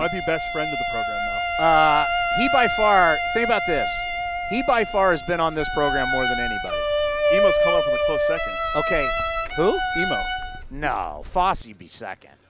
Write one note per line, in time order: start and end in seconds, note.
0.00 5.57 F5
5.57 6.69 F#5
6.69 8.36 D5
8.36 9.48 E5
9.49 10.62 F#5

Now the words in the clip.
Might be best friend of the program now. Uh, he by far. Think about this. He by far has been on this program more than anybody. Emo's coming up in the close second. Okay, who? Emo. No, Fosse be second.